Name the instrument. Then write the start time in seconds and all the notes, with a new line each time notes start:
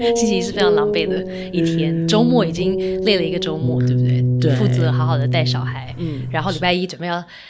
tuba
0.00 A#3
0.55 G#3
1.04 F#3
1.53 E3
2.57 F#3
3.61 B2